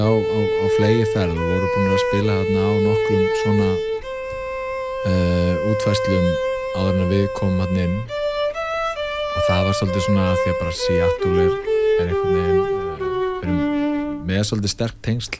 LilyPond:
\new Staff \with { instrumentName = "violin" } { \time 4/4 \tempo 4 = 134 a'2. b'4~ | b'4 a'2.~ | a'4 c''2.~ | c''1~ |
c''2 d''4 e''4 | d''2 c''2 | b'4 g'4 a'4 g'4~ | g'4 fis'4 d'2 | }